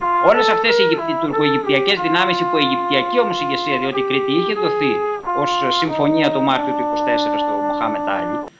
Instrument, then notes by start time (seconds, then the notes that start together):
trombone
0.00 F4
0.33 A4
0.66 A#4
0.97 E4
1.32 A4
1.64 G4
1.96 F4
3.91 G4
4.55 G#4
5.25 F4
5.88 D#4
6.51 D4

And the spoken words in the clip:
Όλες αυτές οι Αιγυπτι- τουρκοαιγυπτιακές δυνάμεις υπό Αιγυπτιακή όμως ηγεσία, διότι η Κρήτη είχε δοθεί ως συμφωνία το Μάρτιο του 24 στο Μοχάμετ Άλλη,